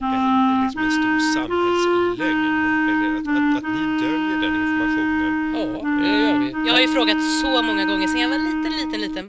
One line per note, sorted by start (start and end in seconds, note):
0.00 0.73 C4
0.73 1.45 D#4
1.47 2.16 F4
2.16 3.23 D#4
3.23 3.59 D4
3.60 5.77 D#4
5.80 6.50 D4
6.50 9.21 D#4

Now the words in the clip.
en, en, liksom en stor samhällslögn? Eller att, att, att ni döljer den informationen? ja, Eh, det gör vi. Jag har ju frågat så många gånger sen jag var liten, liten, liten.